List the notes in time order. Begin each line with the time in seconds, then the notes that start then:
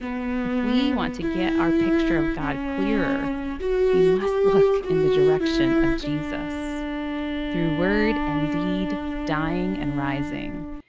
0.01 B3
1.22 E4
2.39 C#4
3.59 F#4
4.20 G4
4.83 F#4
5.40 E4
6.01 D4